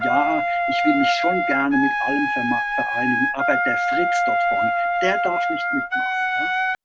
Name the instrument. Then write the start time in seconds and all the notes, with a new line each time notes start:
trumpet
0.00 F5
1.70 G#5
3.38 F5
5.90 F#5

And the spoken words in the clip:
Ja, ich will mich schon gerne mit allem vereinigen, aber der Fritz dort vorne, der darf nicht mitmachen. Ja.